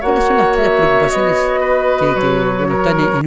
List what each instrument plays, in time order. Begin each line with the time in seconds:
0.00 bassoon A#3, clarinet F#4, oboe C#5, flute F#5
0.56 flute E5
1.09 bassoon B3, flute D#5
1.60 oboe B4
2.15 bassoon F#3, flute C#5
2.69 oboe A#4